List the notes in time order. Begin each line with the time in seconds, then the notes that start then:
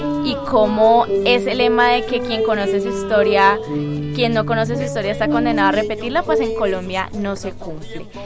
0.00 D4
0.27 C#4
0.52 B3
0.77 A3
1.07 G3
1.58 A3
2.08 B3
2.34 A3
2.62 G3
3.14 A3
3.66 D3
4.72 C#4
5.22 D4
5.73 G#3
6.26 A3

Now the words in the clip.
y cómo es el lema de que quien conoce su historia quien no conoce su historia está condenado a repetirla, pues en Colombia no se cumple.